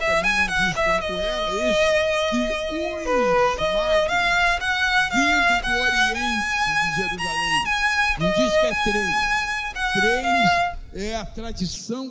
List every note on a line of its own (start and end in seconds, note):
0.00 0.23 E5
0.23 0.48 G#5
0.48 0.73 F#5
0.76 1.00 E5
1.00 3.05 D#5
3.05 3.57 B4
3.58 4.08 D#5
4.08 4.59 F5
4.60 5.10 F#5
5.10 5.61 F5
5.63 6.14 F#5
6.14 7.17 G#5
7.18 7.65 A#5
7.65 8.16 G#5
8.20 8.70 D#5
8.70 9.73 G#5
9.75 10.22 F#5
10.22 10.73 F5